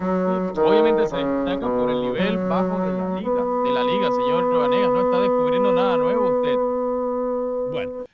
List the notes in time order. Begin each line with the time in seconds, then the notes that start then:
0.00 F#3
0.55 D#3
1.10 C#3
1.60 B2
2.17 F#3
3.22 B3